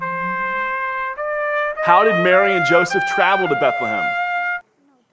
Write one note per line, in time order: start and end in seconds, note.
0.00 1.15 C5
1.16 1.74 D5
1.75 2.30 D#5
2.30 2.87 F5
2.89 3.45 G5
3.45 4.60 F5